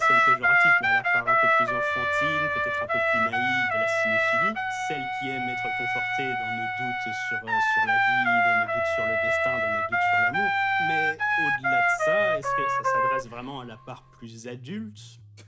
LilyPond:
\new Staff \with { instrumentName = "trumpet" } { \time 4/4 \tempo 4 = 145 e''4 f''4 g''8 f''8 e''4 | d''2. e''4 | fis''4 e''2 fis''4~ | fis''1~ |
fis''2 a''4 g''4 | f''4 e''2. | f''4 g''2 gis''4 | f''4 dis''4 cis''4 c''4 | }